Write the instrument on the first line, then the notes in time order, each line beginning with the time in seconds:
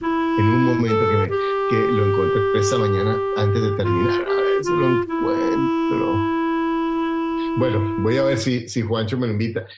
clarinet
0.01 E4
0.85 A4
1.28 G4
3.82 F4
4.25 G4
4.63 F4
5.06 E4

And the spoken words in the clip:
en un momento que, me, que lo encontré esta mañana antes de terminar. A ver si lo encuentro. Bueno, voy a ver si, si Juancho me lo invita.